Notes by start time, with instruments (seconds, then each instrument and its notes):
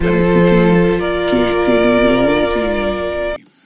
0.00 cello F3, viola F4, violin A4 C5
0.98 cello A#3, violin A#4 D5